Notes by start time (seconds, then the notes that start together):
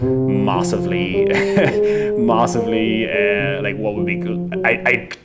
0.00 C3
0.54 F3
1.12 G3
1.70 G#3
2.27 F3
2.55 A#3
2.83 F#3
3.12 G#3
3.39 C#3
3.95 F3
4.52 F#3